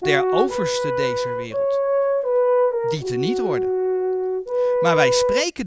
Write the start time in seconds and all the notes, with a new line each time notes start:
0.02 F#4
0.49 B4
1.50 C#5
2.23 B4
2.71 A#4
3.01 F#4
4.45 B4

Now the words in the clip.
der overste deze wereld, die te niet worden. Maar wij spreken